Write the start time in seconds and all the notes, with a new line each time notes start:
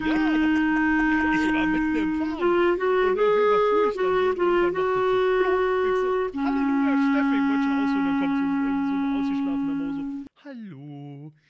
0.00 D#4
2.38 F4
2.77 F#4
3.15 G#4
3.94 F#4
4.36 F4
4.72 F#4
6.33 C#4